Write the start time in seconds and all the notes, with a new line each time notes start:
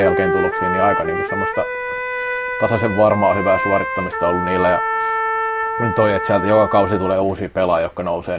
0.00 G4
0.51 A4
1.03 G4
1.28 A4
1.53 B4
3.09 C5
4.11 A4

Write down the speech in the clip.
jälkeen tuloksia, niin aika niin kuin semmoista tasaisen varmaa hyvää suorittamista ollut niillä ja toi, että sieltä joka kausi tulee uusia pelaajia, jotka nousee